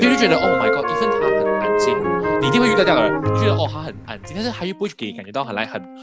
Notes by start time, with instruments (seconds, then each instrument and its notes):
0.00 tuba C#4, trombone C#4, horn G#4, trumpet F5
0.19 tuba C4, horn A#4
0.39 tuba A#3, trombone C4, horn C5
0.61 tuba A3
0.80 tuba A#3, trombone F4, horn A#4, trumpet C#5
1.00 tuba G#3
1.19 tuba G3, trombone D#4, trumpet D#5
1.44 trumpet C#5
1.61 tuba G#3, horn G#4, trumpet C5
1.81 tuba G3
2.02 tuba F3, trombone C#4, trumpet C#5
2.22 tuba D#3, trombone D#4, trumpet C5
2.41 tuba C#3, trombone F4, trumpet A#4
2.82 tuba D#3, trombone D#4
2.99 horn G4
3.11 trombone C#4
3.21 tuba G#2, trombone C4, horn D#4, trumpet G#4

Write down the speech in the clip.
别人就觉得 Oh my God，even 他很安静，你一定会遇到这样的人，你觉得哦他很安静，但是他又不会给你感觉到很来很